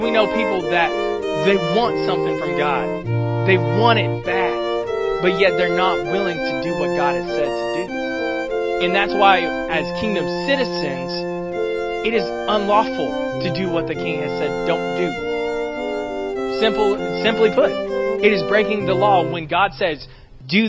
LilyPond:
<<
  \new Staff \with { instrumentName = "violin" } { \time 4/4 \tempo 4 = 99 c''4 d''4 dis''8 d''8 c''4~ | c''4 ais'2 d''4 | e''4 f''4 g''4 a''4 | g''16 ais''8. g''4 f''4 g''4 |
a''2. f''4 | g''2. f''4~ | f''2. e''4 | f''4 d''8 c''8 d''4 c''4 | }
  \new Staff \with { instrumentName = "horn" } { \time 4/4 g'8 a'8 ais'2. | a'4 f'2 ais'4~ | ais'4 c''4 d''8 c''4. | d''4 c''2.~ |
c''1 | d''4 c''4. ais'8 a'4~ | a'4 ais'4 gis'8 g'4. | a'4 g'2. | }
  \new Staff \with { instrumentName = "horn" } { \time 4/4 dis'4 f'4 dis'8 f'8 g'4 | f'8 dis'8 d'2 f'4 | g'4 f'4. e'8 f'4~ | f'4 e'4 f'4. e'8 |
f'1~ | f'4. d'8 e'4 c'4~ | c'4 d'2 c'4~ | c'4. b16 a16 b4 e'4 | }
  \new Staff \with { instrumentName = "tuba" } { \time 4/4 c'4 ais8 gis8 g8 f8 dis4 | f4 ais,2 ais4 | a8 g8 a4 ais8 c'8 f4 | ais4 c'8 ais8 a4 c'4 |
f2. a4 | ais4 c'4 c4 f4~ | f4 ais4 b4 c'4 | f4 g2 c4 | }
>>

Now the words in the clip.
we know people that they want something from God? They want it bad, but yet they're not willing to do what God has said to do. And that's why, as kingdom citizens, it is unlawful to do what the king has said don't do. Simple, simply put, it is breaking the law when God says, do